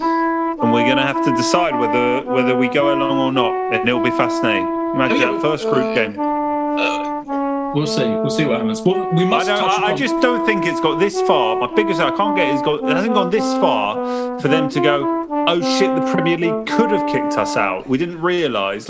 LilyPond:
\new Staff \with { instrumentName = "saxophone" } { \time 4/4 \tempo 4 = 108 e'4 d'4 e'4 d'4 | b4 e'4 fis'4 e'4~ | e'2 a4 d'4~ | d'4 cis'4 a2 |
fis'2 e'2 | fis'4 e'4 d'4 c'8 b8 | c'4 b4 c'8 f'8 e'8 d'8 | c'4. a8 d'2 | }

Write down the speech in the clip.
and we're going to have to decide whether whether we go along or not, and it'll be fascinating. Imagine oh, yeah. that first group game. Uh, we'll see. We'll see what happens. Well, we must. I, I, I, just don't think it's got this far. My biggest I can't get is got it hasn't gone this far for them to go. Oh shit! The Premier League could have kicked us out. We didn't realise.